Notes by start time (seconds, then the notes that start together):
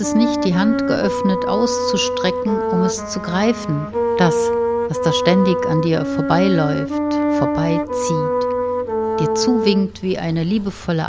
0.00 D4
0.49 C#4
0.99 B3
2.45 A3
2.95 G#3
3.92 A#3
4.90 B3
5.91 C#4
6.88 D4
7.86 B3
8.85 A3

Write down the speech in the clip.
es nicht, die Hand geöffnet auszustrecken, um es zu greifen. Das, was da ständig an dir vorbeiläuft, vorbeizieht, dir zuwinkt wie eine liebevolle